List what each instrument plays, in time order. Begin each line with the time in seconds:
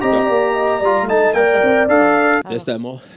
0.00 tuba C4, trombone G4, horn D#5, trumpet A#5
0.25 tuba A#3, horn D5
0.53 horn D#5
0.79 tuba G3, trombone F4, horn D5
1.07 tuba A3, trombone D#4, horn D#5, trumpet A5
1.33 tuba A#3, trombone A#4, horn D5, trumpet G5
1.62 tuba C4
1.88 tuba D4, trombone A4, trumpet F5